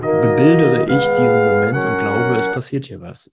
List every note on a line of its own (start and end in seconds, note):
0.00 0.86 D#3
0.00 0.86 A#3
0.00 0.86 F#4
0.00 0.87 D#5
0.86 1.73 G#3
0.86 1.71 B3
0.86 1.72 G#4
0.86 1.72 F5
1.72 2.57 F#3
1.72 2.57 C#4
1.72 2.57 A#4
1.72 2.57 F#5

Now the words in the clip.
bebildere ich diesen Moment und glaube, es passiert hier was.